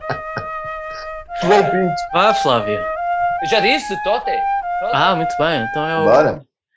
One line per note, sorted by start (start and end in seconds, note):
0.00 1.25 D#5
1.27 2.08 F5
2.08 2.50 G5
2.55 2.96 D#5
2.96 3.37 F5
3.37 3.80 G5
3.80 4.23 G#5
4.23 4.62 G5
4.62 5.46 F5
5.48 6.33 G5